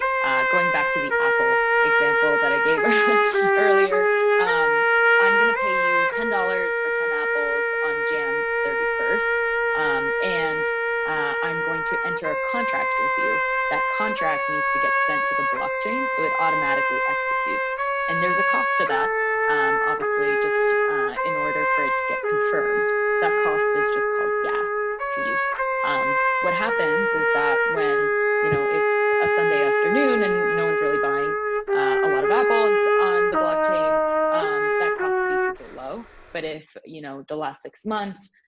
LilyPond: \new Staff \with { instrumentName = "trumpet" } { \time 4/4 \tempo 4 = 54 c''4 ais'4. gis'8 g'8 gis'8 | ais'4 c''8 ais'2~ ais'8~ | ais'2. c''4~ | c''8. cis''4~ cis''16 c''2 |
cis''4 a'4 gis'4 c''4 | gis'2~ gis'8 cis''8 c''4 | ais'4 gis'2.~ | gis'8 g'8 gis'4 dis'4 gis'8 fis'8 | }